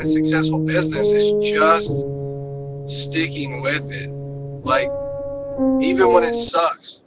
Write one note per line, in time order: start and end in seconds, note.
0.00 0.92 D#3
0.93 1.85 G#3
1.87 4.64 C#3
4.64 5.56 C#4
5.56 6.00 C4
6.00 6.46 A#3